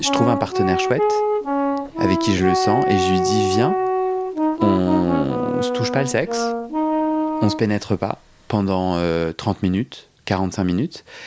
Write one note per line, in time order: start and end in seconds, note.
0.00 0.47 C#4
0.49 0.94 F#4
0.94 1.40 G#4
1.40 1.87 C#4
1.92 2.37 E4
2.37 4.33 F#4
4.33 4.56 D#4
4.56 4.80 E4
4.83 5.04 D#4
5.04 5.26 C#4
5.26 6.20 B3
6.24 6.70 A#3
6.70 7.64 D#4